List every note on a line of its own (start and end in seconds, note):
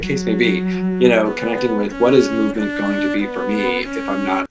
0.01 1.25 F#3
1.25 1.89 B3
1.90 2.54 C#4
2.57 3.19 D4
3.19 3.83 B3
3.84 4.46 C#4